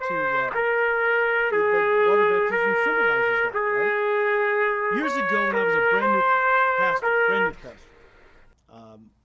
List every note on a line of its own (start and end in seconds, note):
0.00 0.50 C5
0.54 1.51 A#4
1.51 2.50 G#4
2.50 3.50 A#4
3.54 5.02 G#4
5.02 5.52 C#5
5.53 6.00 A#4
6.00 7.00 C5
7.02 7.52 A#4